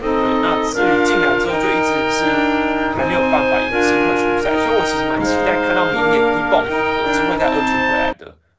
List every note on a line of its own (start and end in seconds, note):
0.00 0.74 C4
0.00 0.74 D#4
0.00 0.72 A4
0.00 0.75 D#5
0.72 1.48 D4
0.72 1.47 F4
0.72 2.95 A#4
0.72 1.48 F5
1.47 3.69 D#4
1.47 2.21 D#4
1.47 2.96 G5
2.21 2.96 D4
2.97 3.71 C4
2.97 3.71 C5
2.97 4.43 G#5
3.69 4.43 D4
3.69 4.43 F4
3.69 5.19 A#4
4.43 5.17 D#4
4.43 5.92 D#4
4.43 5.17 G5
5.18 5.92 G#3
5.18 5.95 C5
5.18 6.64 F5
5.92 6.66 A#3
5.92 6.66 D4
5.92 7.39 A#4
6.64 8.13 D#4
6.64 7.04 D#4
6.64 7.38 G5
7.04 7.39 D4
7.38 8.13 C4
7.38 8.13 C5
7.38 8.12 A5